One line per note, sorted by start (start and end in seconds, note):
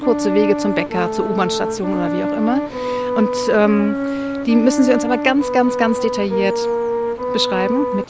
0.00 0.89 D4
0.89 1.79 A3
1.81 2.70 D4
2.70 3.57 B3
3.57 4.47 C#4
4.47 5.36 D4
5.38 6.27 B3
6.29 7.16 A#3
7.16 8.04 B3